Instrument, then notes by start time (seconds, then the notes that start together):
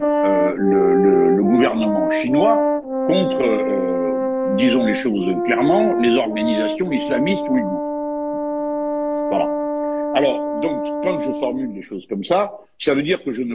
horn
0.00 D4
0.56 G4
1.42 F4
1.71 D#4
2.26 D4
2.82 C4
5.11 F4
6.23 D#4
6.80 D4